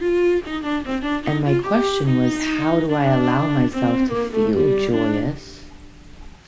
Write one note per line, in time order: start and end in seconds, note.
0.00 0.41 F4
0.46 0.63 D#4
0.63 0.83 D4
0.85 1.02 C4
1.02 1.22 D4
1.23 1.43 D#4
1.46 1.63 F4
1.63 2.04 G4
2.06 2.88 D#4
2.89 3.71 D4
3.72 4.09 C4
4.09 4.29 A#3
4.32 4.53 A3
4.54 4.92 G3
4.92 5.33 D4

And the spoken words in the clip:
And my question was how do I allow myself to feel joyous?